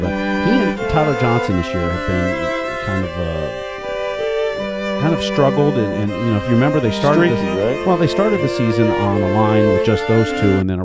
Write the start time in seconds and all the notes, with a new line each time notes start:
0.00 G3 D4 B4 G5
0.75 A3 A4 C5 F5
1.13 B3
1.50 C4 G4 E5
1.93 D4
2.28 E4
2.66 F4
3.02 G4 D5
3.82 B4
4.17 A4
4.56 G3 B4
6.06 C4 C5 D#5
6.82 G3 A#4
7.58 A3 F4 C5
8.35 A#3 D5
8.72 A#4
9.10 A3 A4 C5
9.86 D4 F5
10.26 C4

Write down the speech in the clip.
Then he and Tyler Johnson this year have been kind of uh, kind of struggled, and, and you know if you remember they started this- right? Well, they started the season on a line with just those two, and then a